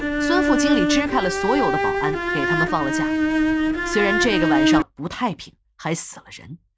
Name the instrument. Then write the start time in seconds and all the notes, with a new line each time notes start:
cello
0.00 D4
1.07 G4
2.14 F4
2.67 D#4
3.74 F4
4.28 D#4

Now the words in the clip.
孙副经理支开了所有的保安，给他们放了假。虽然这个晚上不太平，还死了人，